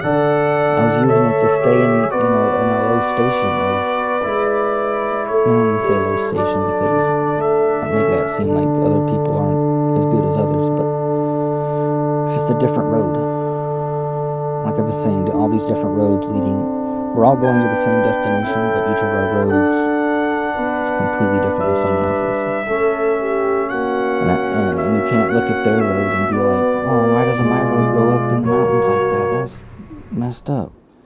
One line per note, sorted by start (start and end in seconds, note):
0.00 1.07 D3
0.00 1.60 A4
0.00 1.07 D5
0.00 1.05 F#5
1.07 2.12 A3
1.07 2.11 C#5
1.07 2.10 E5
1.60 2.10 G4
2.10 4.23 B3
2.10 4.20 F#4
2.10 5.27 B4
2.10 5.26 D5
4.22 5.28 G#3
4.22 6.33 E4
5.27 5.81 A3
5.27 17.37 A4
5.27 6.32 C#5
5.82 6.34 G3
6.34 6.86 F#3
6.34 7.89 D4
6.34 7.41 D5
6.86 7.36 D3
7.36 8.41 A3
7.36 8.44 E5
7.89 8.42 C#4
8.42 15.27 D3
8.42 18.42 D4
8.42 17.39 F#5
15.30 16.32 D4
16.32 17.37 C4
17.37 18.44 B3
17.37 18.43 B4
17.37 19.48 G5
18.42 19.48 C#4
18.42 19.47 E4
18.42 20.54 A4
19.48 20.54 D4
19.48 22.65 D4
19.48 21.59 F#5
20.54 21.62 B3
20.54 22.65 B4
21.59 22.67 G3
21.59 23.69 E5
22.66 23.71 A3
22.66 26.32 C#4
22.66 23.19 A4
23.20 23.69 G4
23.69 26.33 A#3
23.69 27.36 F#4
23.69 24.74 F#5
24.76 25.29 E5
25.29 25.80 F#5
25.80 26.32 E5
26.32 26.85 B3
26.32 27.38 B3
26.32 28.42 D5
26.85 27.37 A#3
27.36 28.43 B2
27.36 28.43 G#3
27.36 28.41 F4
28.42 29.48 F#3
28.42 29.48 A#3
28.42 29.47 F#4
28.42 29.49 C#5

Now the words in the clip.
I was using it to stay in in a in a low station of. I don't even say low station because I make that seem like other people aren't as good as others, but just a different road. Like I've been saying, all these different roads leading, we're all going to the same destination, but each of our roads is completely different than someone else's. And, I, and and you can't look at their road and be like, "Oh, why doesn't my road go up in the mountains like that? That's messed up."